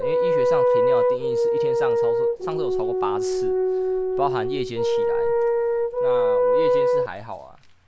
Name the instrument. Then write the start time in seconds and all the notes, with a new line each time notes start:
horn
0.00 B4
1.20 A#4
2.40 F#4
4.75 A#4
5.93 B4